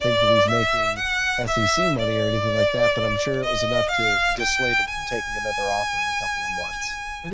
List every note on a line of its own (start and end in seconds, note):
0.00 0.48 D5
0.48 0.96 E5
0.96 1.44 F#5
1.47 1.95 E5
1.98 3.43 D5
3.43 3.88 D#5
3.88 4.37 F5
4.39 4.87 G5
4.87 7.31 G#5